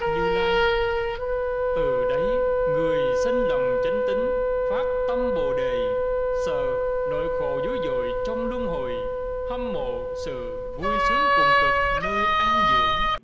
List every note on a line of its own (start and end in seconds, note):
0.00 1.18 A#4
1.18 10.78 B4
10.82 12.01 C#5
12.01 13.18 D#5